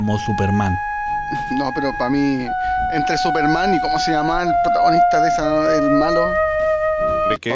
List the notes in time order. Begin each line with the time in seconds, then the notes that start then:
0.00 G#5
2.45 F#5
4.42 F5
5.41 D#5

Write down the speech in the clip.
Como Superman. No, pero para mí, entre Superman y cómo se llama el protagonista de esa, el malo, ¿De qué?